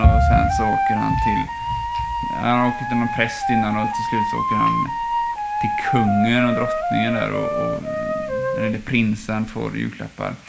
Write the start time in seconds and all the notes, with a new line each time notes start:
0.00 F5
0.48 G5
0.95 A5
1.46 A#5
2.44 G#5
3.41 G5
3.68 G#5
3.92 A#5
4.36 C6
4.86 A#5
5.35 G#5
5.84 G5
6.06 F5
6.33 D#5
6.81 F5
7.05 D#5
7.31 D5
7.82 D#5
8.28 C5